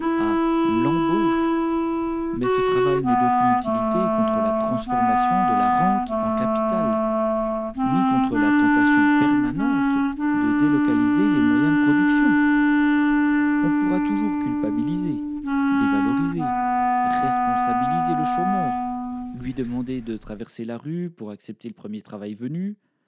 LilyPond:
\new Staff \with { instrumentName = "clarinet" } { \time 4/4 \tempo 4 = 99 e'1 | fis'4 b4 a2 | b2 a2~ | a8. c'4 d'2 cis'16~ |
cis'8. d'2.~ d'16~ | d'1~ | d'4. cis'4. b4~ | b1 | }